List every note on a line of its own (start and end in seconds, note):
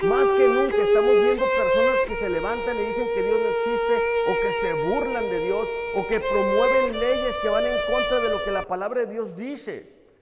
0.00 0.69 G4
0.71 1.37 G#4
1.37 2.06 C5
2.08 6.21 A#4
6.21 6.90 C5
6.93 8.64 D5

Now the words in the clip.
Más que nunca estamos viendo personas que se levantan y dicen que Dios no existe o que se burlan de Dios o que promueven leyes que van en contra de lo que la palabra de Dios dice.